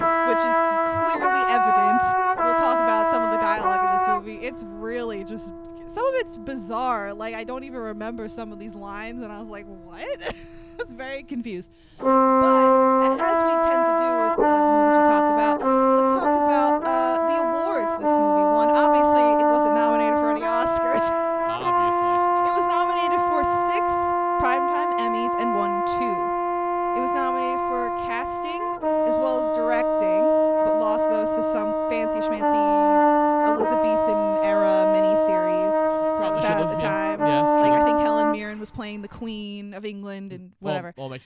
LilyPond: \new Staff \with { instrumentName = "trombone" } { \time 4/4 \tempo 4 = 50 e'4 fis'4 e'4 fis'8 e'8~ | e'1~ | e'2 c'4 e'4 | d'4 c'8 d'8 e'4 d'4~ |
d'4 e'4 f'2~ | f'1 | dis'2. d'4 | dis'2. d'4 | }